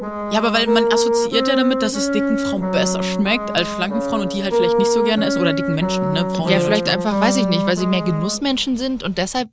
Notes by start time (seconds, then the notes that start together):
0.00 G#3
0.65 A#3
1.30 C4
1.92 C#4
2.60 F#3
3.23 G#3
3.88 C#3
4.50 A#3
5.14 C#4
5.80 F#3
6.43 F3
7.09 G3
7.74 G#3